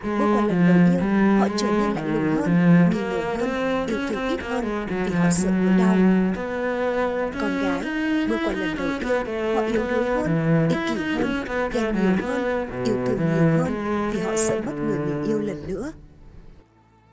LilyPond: \new Staff \with { instrumentName = "cello" } { \time 4/4 \tempo 4 = 123 gis4 f4 g4 gis4 | dis4 f4 ais4 c'4 | cis'8 c'8 ais8 gis8 fis8 f8 fis4~ | fis4 b2 cis'4 |
dis'4 e'8 dis'8 cis'8 b8 a4 | b4 e4 e'8 dis'8 cis'8 b8 | a8 fis8 b4 b,4 e4 | gis4 a4 d2 | }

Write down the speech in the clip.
bước qua lần đầu yêu, họ trở nên lạnh lùng hơn, nghi ngờ hơn, yêu thương ít hơn vì họ sợ nỗi đau. Con gái bước qua lần đầu yêu, họ yếu đuối hơn, ích kỷ hơn, ghen nhiều hơn, yêu thương nhiều hơn vì họ sợ mất người mình yêu lần nữa.